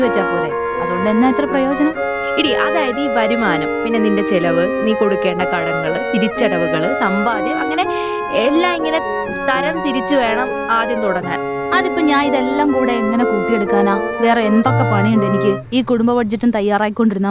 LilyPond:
<<
  \new Staff \with { instrumentName = "trumpet" } { \time 4/4 \tempo 4 = 123 ais'4 cis''2~ cis''8 dis''8 | f''4 dis''4 f''2 | dis''2. f''4 | fis''4 dis''4 f''4 fis''4 |
gis''2 ais''4 gis''4 | ais''4 gis''4. fis''8 f''4~ | f''2 e''4 f''4 | d''4. dis''8 f''4 dis''4 | }
  \new Staff \with { instrumentName = "horn" } { \time 4/4 f'4 ais'2~ ais'8 c''8 | cis''4 c''4 cis''4 ais'4~ | ais'4 c''2 cis''4~ | cis''4 dis''4. cis''8 c''8 ais'8 |
gis'4 cis''2.~ | cis''2 c''4 gis'4~ | gis'4 g'2 f'4~ | f'4 ais'8 a'8 ais'4 g'4 | }
  \new Staff \with { instrumentName = "trombone" } { \time 4/4 cis'4 f'2 fis'4 | gis'1 | g'2 gis'2 | ais'4 gis'2 fis'4 |
f'2 fis'4 cis'4 | fis'4 dis'8 cis'8 dis'4 cis'4~ | cis'4 d'4 c'2 | ais8 a8 ais8 c'8 d'4 c'4 | }
  \new Staff \with { instrumentName = "tuba" } { \time 4/4 ais4. b8 ais8 gis8 fis4 | cis'4 gis4 cis'4 d'4 | dis'4 c'4 gis4 cis'4 | ais4 c'4 cis'4 dis'4 |
f'4 cis'8 b8 ais8 gis8 fis8 f8 | fis4 gis2 cis4 | c'4 b4 c'4 a4 | ais2 ais,4 c4 | }
>>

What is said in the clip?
വെച്ചാൽ പോരെ. അതുകൊണ്ട് എന്നാ ഇത്ര പ്രയോജനം? ഇടി അതായത് ഈ വരുമാനം പിന്നെ നിന്റെ ചെലവ് നീ കൊടുക്കേണ്ട കടങ്ങൾ തിരിച്ചടവുകൾ സമ്പാദ്യം അങ്ങനെ എല്ലാം ഇങ്ങനെ തരം തിരിച്ചു വേണം ആദ്യം തുടങ്ങാൻ. അതിപ്പോ ഞാൻ ഇതെല്ലാം കൂടെ എങ്ങനെ കൂട്ടിയെടുക്കാനാ? വേറെ എന്തൊക്കെ പണിയുണ്ട് എനിക്ക്? ഈ കുടുംബ ബഡ്ജറ്റും തയ്യാറായിക്കൊണ്ടിരുന്നാ